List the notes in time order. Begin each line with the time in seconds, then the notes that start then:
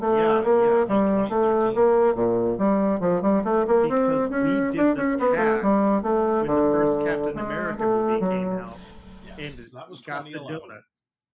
0.00 A3
0.43 A#3
0.88 G3
1.29 A3
1.75 A#3
2.15 A#2
2.58 G3
3.00 F3
3.22 G3
3.44 A3
3.67 A#3
3.88 C4
4.29 C#4
4.76 D4
4.96 C#4
5.19 B3
5.36 A3
5.62 G3
6.02 A3
6.46 D3
7.35 G#3
7.77 A3
8.19 F#3